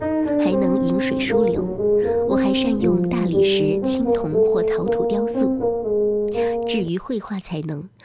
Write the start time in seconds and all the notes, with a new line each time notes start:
0.00 D#4
0.25 D4
0.51 C4
1.29 A#3
1.55 F#3
1.78 G#3
2.04 A#3
2.29 C4
2.81 F3
3.32 G3
3.81 C4
4.05 A#3
4.32 A3
4.86 A#3
5.34 C4
5.60 A#3
5.83 G#3
6.34 A#3